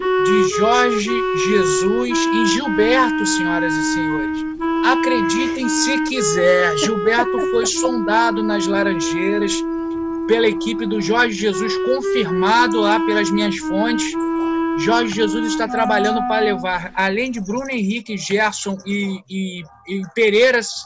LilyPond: \new Staff \with { instrumentName = "clarinet" } { \time 4/4 \tempo 4 = 115 fis'4 gis'4 fis'2 | e'4 dis'2.~ | dis'8. e'2 dis'4 gis'16~ | gis'4.~ gis'16 fis'4 e'4~ e'16~ |
e'1~ | e'2 fis'4 g'8 fis'8 | e'2 dis'4 e'4~ | e'4 dis'4 b2 | }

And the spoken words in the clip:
de Jorge Jesus e Gilberto, senhoras e senhores. Acreditem se quiser, Gilberto foi sondado nas Laranjeiras pela equipe do Jorge Jesus, confirmado lá pelas minhas fontes. Jorge Jesus está trabalhando para levar, além de Bruno Henrique, Gerson e, e, e Pereiras,